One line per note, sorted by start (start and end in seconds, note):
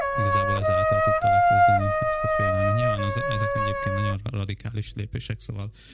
0.00 0.59 C#5
0.61 1.20 D#5
1.20 1.78 F5
1.78 2.96 D#5
2.96 4.14 C#5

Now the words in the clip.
igazából ezáltal tudta leközdeni ezt a félelmet. Nyilván az, ezek egyébként nagyon radikális lépések, szóval